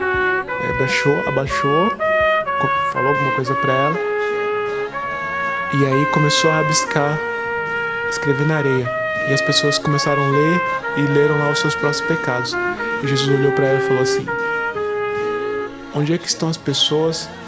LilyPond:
\new Staff \with { instrumentName = "trumpet" } { \time 4/4 \tempo 4 = 122 fis'4 b'2 cis''4 | dis''4 cis''4 c''4 cis''4 | gis'2 cis''2 | c''2 ais'2~ |
ais'2 dis''2 | cis''4 c''4 ais'2~ | ais'4. f'8 ais'8 gis'8 g'4~ | g'4 ais'4 gis'2 | }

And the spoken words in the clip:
é, abaixou, abaixou, falou alguma coisa para ela e aí começou a rabiscar, escrever na areia. E as pessoas começaram a ler e leram lá os seus próprios pecados. E Jesus olhou para ela e falou assim: Onde é que estão as pessoas